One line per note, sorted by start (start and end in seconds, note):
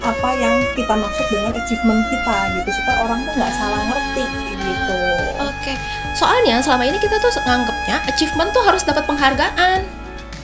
0.01 0.76 C#5
0.76 1.52 D#5
1.54 2.65 F5
2.65 3.03 G5
3.04 4.56 G#5
4.58 5.34 G5
5.34 10.23 G#5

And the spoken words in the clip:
apa yang kita maksud dengan achievement kita gitu supaya orang tuh nggak salah ngerti gitu oke okay. soalnya selama ini kita tuh nganggapnya achievement tuh harus dapat penghargaan